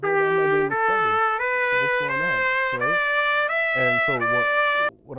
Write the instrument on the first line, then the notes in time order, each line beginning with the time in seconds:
trumpet
0.02 G4
0.70 A4
1.39 B4
2.08 C5
2.80 D5
3.49 E5
4.20 D5